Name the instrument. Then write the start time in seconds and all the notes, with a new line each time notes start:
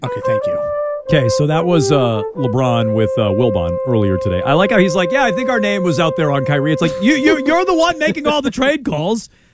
horn
0.03 B4
0.21 C5
0.40 D5
1.06 C5
1.49 B4
1.68 G4
2.12 A4
2.35 B4
2.57 C5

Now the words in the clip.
Okay, thank you. Okay, so that was uh, LeBron with uh, Wilbon earlier today. I like how he's like, "Yeah, I think our name was out there on Kyrie." It's like you, you, you're the one making all the trade calls.